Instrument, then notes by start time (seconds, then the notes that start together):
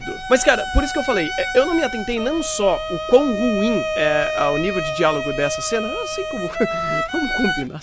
violin
0.00 F#5
2.16 D#5
6.54 E5
7.08 F#5